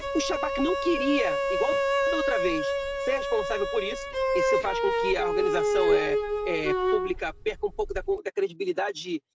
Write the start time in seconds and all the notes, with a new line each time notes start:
0.00 C#5
4.13 C5
4.65 A#4
5.16 G#4
6.63 F#4